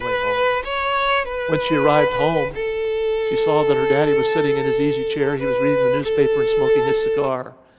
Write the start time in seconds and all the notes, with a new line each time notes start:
0.00 B4
0.64 C#5
1.24 B4
2.54 A4
5.39 B4
6.03 A4